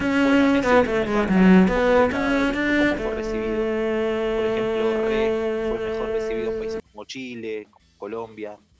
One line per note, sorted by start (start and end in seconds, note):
0.00 0.63 C#4
0.63 0.84 B3
0.86 1.06 A3
1.06 1.28 G#3
1.28 1.68 F#3
1.68 2.10 B3
2.11 2.54 C#4
2.54 2.96 D4
2.97 6.80 A3